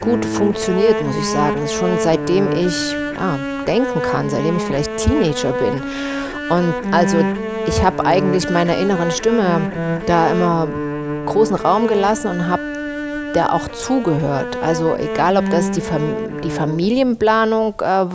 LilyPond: \new Staff \with { instrumentName = "cello" } { \time 4/4 \tempo 4 = 114 a,4 a4 gis4 a4 | d4 d'4 cis'4 b4 | gis4 a4 b4 cis'4 | d'8 b8 g4 a4 d4 |
d'8 cis'8 b8 a8 g8 e8 a4 | d2 a4 d'4~ | d'2 ais4 b4~ | b8 a8 g4 a4 d4 | }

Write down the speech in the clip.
gut funktioniert, muss ich sagen. Schon seitdem ich ja, denken kann, seitdem ich vielleicht Teenager bin. Und also ich habe eigentlich meiner inneren Stimme da immer großen Raum gelassen und habe der auch zugehört. Also egal, ob das die, Fam die Familienplanung äh,